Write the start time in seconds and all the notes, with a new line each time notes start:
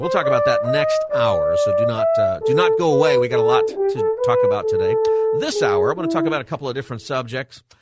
0.00 C5
0.22 D5
0.64 D#5
1.10 D5
1.95 E5
2.41 A4
2.89 B4
3.29 A4
3.75 G4
3.95 A4
4.17 B4
4.60 A4
5.51 G#4
5.97 E4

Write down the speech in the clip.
We'll talk about that next hour, so do not uh, do not go away. We got a lot to talk about today. This hour, I want to talk about a couple of different subjects.